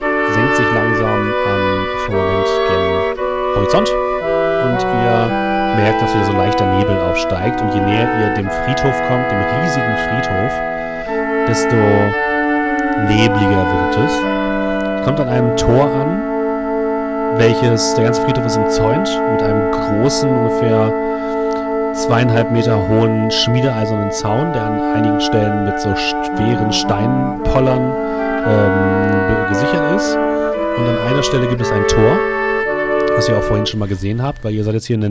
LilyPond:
<<
  \new Staff \with { instrumentName = "flute" } { \time 4/4 \tempo 4 = 57 d''2 e''4 d''4 | e''8 fis''8 g''4 fis''8 e''8 fis''4 | e''2.~ e''8 fis''8~ | fis''4. e''2~ e''8~ |
e''1~ | e''2. fis''4~ | fis''2 e''2 | d''2 cis''4 d''4 | }
  \new Staff \with { instrumentName = "oboe" } { \time 4/4 a'4 b'4 cis''4 b'4~ | b'2.~ b'8 a'8 | gis'2~ gis'8 a'4.~ | a'8 b'2 a'4.~ |
a'1~ | a'1~ | a'2~ a'8. g'16 fis'4~ | fis'4 b'4 a'2 | }
  \new Staff \with { instrumentName = "clarinet" } { \time 4/4 fis'2 g'4 fis'4 | g'8 fis'8 e'2 dis'4 | b2~ b8 cis'4 d'8~ | d'2~ d'8 cis'4.~ |
cis'1~ | cis'2. d'4~ | d'2~ d'8 cis'4. | d'4 e'8 fis'8 g'4 fis'4 | }
  \new Staff \with { instrumentName = "bassoon" } { \time 4/4 d'4 b4 ais4 b4 | e8 fis8 g8 a8 b4 b,4 | e2~ e8 a4 d'8 | cis'8 b8 a8 g4 a4.~ |
a1~ | a2. d'4~ | d'4 fis8 g8 a4 ais4 | b8 a8 gis4 a4 d4 | }
>>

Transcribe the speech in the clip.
senkt sich langsam am Firmament gen Horizont und ihr merkt, dass wieder so leichter Nebel aufsteigt. Und je näher ihr dem Friedhof kommt, dem riesigen Friedhof, desto nebliger wird es. Ihr kommt an einem Tor an, welches, der ganze Friedhof ist umzäunt mit einem großen, ungefähr zweieinhalb Meter hohen schmiedeeisernen Zaun, der an einigen Stellen mit so schweren Steinpollern ähm, gesichert ist. Und an einer Stelle gibt es ein Tor, was ihr auch vorhin schon mal gesehen habt, weil ihr seid jetzt hier in der